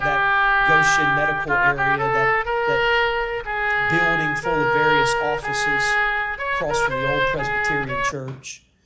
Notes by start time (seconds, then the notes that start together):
0.00 G4
1.47 F4
1.77 G4
1.98 A4
2.45 A#4
3.45 G#4
4.43 A#4
5.42 G#4
6.38 C#5
6.68 A#4
6.89 C5
7.37 G#4
7.88 C#5